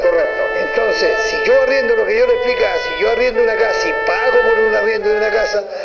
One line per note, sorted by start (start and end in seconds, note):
0.02 2.21 A4
2.21 3.32 B4
3.33 5.00 A4
5.01 5.56 G#4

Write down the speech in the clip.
Correcto. Entonces, si yo arriendo lo que yo le explicaba, si yo arriendo una casa y pago por un arriendo de una casa,